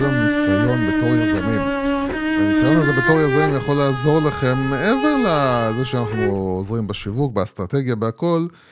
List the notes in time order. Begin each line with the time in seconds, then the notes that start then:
0.00 D4
0.68 D#4
1.39 C#4
2.12 D#4
2.81 F4
3.15 G4
3.50 G#4
6.13 F#4